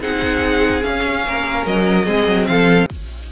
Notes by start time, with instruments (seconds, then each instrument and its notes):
0.00 cello C4, viola D#4, violin G#4 F#5
0.81 viola C#4, cello C#4, violin F5
1.26 cello A#3, violin A#4
1.66 cello F#3, violin D#5
2.05 cello G#3, viola C4, violin G#4
2.26 cello F#3
2.46 cello F3, violin A4 F5